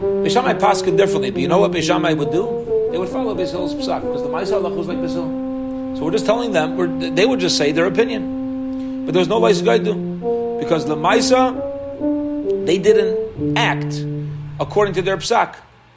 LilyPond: \new Staff \with { instrumentName = "tuba" } { \time 4/4 \tempo 4 = 135 g4 fis4 g4 f4 | dis4 ais4 a8 b8 c'8 cis'8 | d'8 c'8 b4 g4 c'4~ | c'1~ |
c'1~ | c'4 f2 ais4~ | ais4 c'4 cis'4 d'4 | g4 a4 d2 | }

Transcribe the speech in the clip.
Beishamai paskin differently, but you know what Beishamai would do? They would follow Beisil's psak because the Maisa Allah was like Beisil. So we're just telling them, they would just say their opinion. But there was no Leis do because the Maisa, they didn't act according to their psak.